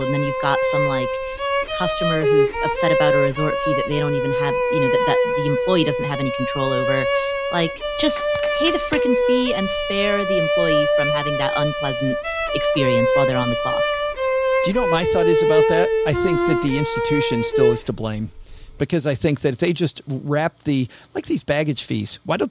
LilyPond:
\new Staff \with { instrumentName = "violin" } { \time 4/4 \tempo 4 = 108 c''2~ c''8 cis''8 dis''4 | gis'8 ais'8 c''4 cis''4 b'4~ | b'2. cis''4~ | cis''2 d''2 |
b'4 d''2.~ | d''2 e''8 d''8 c''4 | d''4. c''4 b'8 a'4~ | a'4 f'4 ais'4. a'8 | }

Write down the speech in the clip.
And then you've got some like customer who's upset about a resort fee that they don't even have, you know, that, that the employee doesn't have any control over. Like, just pay the freaking fee and spare the employee from having that unpleasant experience while they're on the clock. Do you know what my thought is about that? I think that the institution still is to blame because I think that if they just wrap the like these baggage fees, why don't